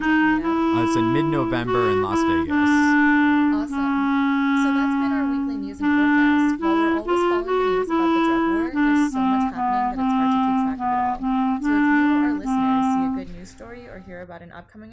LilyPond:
\new Staff \with { instrumentName = "clarinet" } { \time 4/4 \tempo 4 = 145 dis'4 e'2. | fis'4 e'4 d'2~ | d'4 cis'2.~ | cis'2 d'2 |
e'4 f'4 fis'4 e'4~ | e'4 d'4 c'4 b4 | c'2 b4 c'4 | d'2 c'2 | }